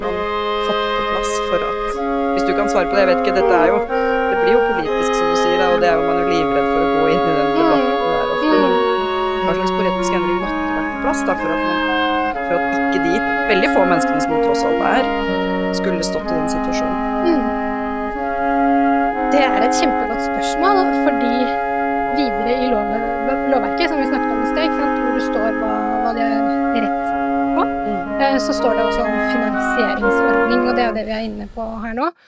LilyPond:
<<
  \new Staff \with { instrumentName = "flute" } { \time 4/4 \tempo 4 = 62 dis''2 f''2 | g''4 gis''4 f''2~ | f''8 cis''16 ais''2 gis''4~ gis''16~ | gis''16 fis''8 f''2. dis''16~ |
dis''2~ dis''8. f''4 fis''16~ | fis''8. f''2.~ f''16~ | f''8. gis''4.~ gis''16 fis''8 f''4~ | f''4 dis''2 cis''4 | }
  \new Staff \with { instrumentName = "oboe" } { \time 4/4 c''2 cis''2~ | cis''4 dis''4 cis''2~ | cis''2.~ cis''8. c''16~ | c''8. gis'2 ais'4~ ais'16~ |
ais'8. gis'2.~ gis'16~ | gis'1~ | gis'1~ | gis'4. ais'8 gis'8 fis'8 f'4 | }
  \new Staff \with { instrumentName = "clarinet" } { \time 4/4 gis'1 | ais'4 gis'2.~ | gis'8. fis'4. f'8 dis'8 cis'8 dis'16~ | dis'8. cis'2.~ cis'16~ |
cis'8. c'2 cis'4 dis'16~ | dis'8. cis'2.~ cis'16~ | cis'8. dis'2~ dis'16 cis'4~ | cis'2 c'4 cis'8 f'8 | }
  \new Staff \with { instrumentName = "bassoon" } { \time 4/4 gis2 cis'4 c'8 ais8 | c'8 ais8 c'4 cis'2~ | cis'16 b8 ais8 gis8 fis4 gis4~ gis16~ | gis8. cis4 cis'8 c'8 ais8 gis8 fis16~ |
fis8. gis2 cis'4 c'16~ | c'8. cis'2 cis4 cis'16~ | cis'8. c'2~ c'16 cis'4 | cis4 gis2 ais8 gis8 | }
>>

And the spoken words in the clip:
man fått på plass for at Hvis du kan svare på det, jeg vet ikke, dette er mm. jo Det blir jo politisk, som du sier, da, og det er jo man jo livredd for å gå inn i den debatten mm. der ofte, men hva slags politisk endring måtte vært på plass da, for at man for at ikke de veldig få menneskene som det tross alt er, skulle stått i den situasjonen? Mm. Det er et kjempegodt spørsmål, fordi videre i lov, lovverket, som vi snakket om i sted, hvor det står hva, hva de har rett på, mm. Eh, så står det også om finansieringsordning, og det er det vi er inne på her nå.